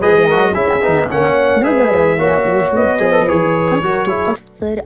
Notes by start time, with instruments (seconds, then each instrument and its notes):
0.00 tuba G#3, trombone G#4, horn B4, trumpet D#5
0.26 trombone F#4, horn A#4
0.53 tuba C#4, trombone E4, horn G#4, trumpet E5
0.81 tuba B3, trombone D#4
1.10 tuba A#3, trombone C#4, horn C#5, trumpet F#5
1.63 tuba G#3, trombone G#4, horn B4, trumpet E5
2.17 tuba A#3, trombone F#4, horn C#5
2.74 tuba B3, trumpet D#5
2.98 trombone G#4, horn B4
3.12 trombone A4
3.26 tuba E3, trombone G#4, trumpet C#5
3.81 tuba F#3, trombone F#4, horn A#4
4.08 trombone E4, horn G#4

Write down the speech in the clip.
ورعاية أبنائها. نظرا لوجود دورين قد تقصر